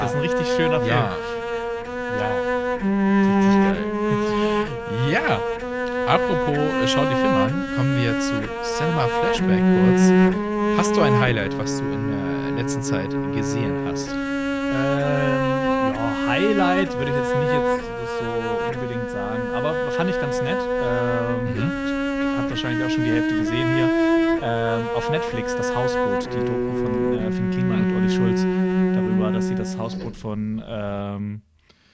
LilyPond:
\new Staff \with { instrumentName = "cello" } { \time 4/4 \tempo 4 = 64 b4 ais4 b4 g4 | gis4 ais4 b4 c'4 | cis'4 ais4 fis4 gis4 | cis2. cis'4 |
c'4 cis'4 b4 ais4 | b2. cis'4 | dis'4 e'4 ais4 b4 | b,4 fis2. | }